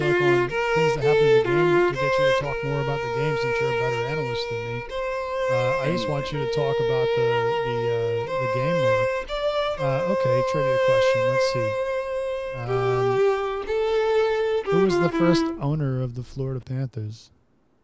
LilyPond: \new Staff \with { instrumentName = "violin" } { \time 4/4 \tempo 4 = 123 f'4 ais'4 a'4 f'4 | c''4 ais'2.~ | ais'2 c''2~ | c''4 ais'2.~ |
ais'4 c''2 d''4 | c''1~ | c''2 g'2 | a'2 g'8 f'8 e'4 | }